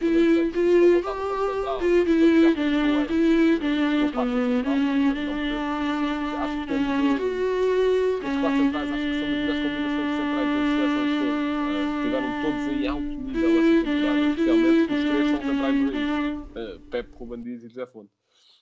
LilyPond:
\new Staff \with { instrumentName = "viola" } { \time 4/4 \tempo 4 = 117 e'4 f'4 g'4. f'8 | e'4 d'4 e'4 d'4 | b4 cis'4 d'2~ | d'4 cis'4 fis'2 |
cis'4 d'2.~ | d'1~ | d'2 e'4 d'4 | e'4 d'4 cis'4 d'4 | }